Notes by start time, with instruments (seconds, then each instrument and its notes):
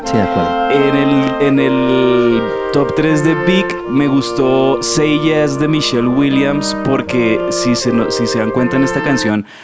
0.00 bassoon A3, clarinet C4, oboe C5, flute F5
0.78 flute D#5
1.53 bassoon A#3, clarinet F4, oboe A#4, flute D5
2.28 bassoon D#3, clarinet G4, flute C5
3.06 bassoon F3, clarinet F4, oboe A4
3.82 bassoon A#2, oboe A#4, flute D5
5.54 bassoon G#3
6.28 bassoon G3, clarinet D#4, flute D#5
7.05 bassoon F3, clarinet F4, flute D5
7.80 bassoon D#3, clarinet G4, flute C5
8.55 bassoon F3, clarinet F4, oboe A4
8.93 clarinet D#4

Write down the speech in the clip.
Sí, de acuerdo. En el, en el top 3 de Big me gustó Say Yes de Michelle Williams porque si se, si se dan cuenta en esta canción,